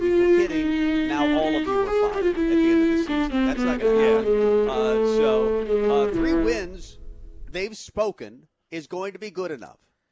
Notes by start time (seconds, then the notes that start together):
0.00 F4
0.48 D#4
1.17 D4
1.43 D#4
1.65 G4
1.87 G#4
2.14 G4
2.21 F4
2.35 E4
3.07 D4
3.30 C4
3.56 B3
3.80 A3
4.23 G#3
4.73 A3
5.66 G#3
6.12 E3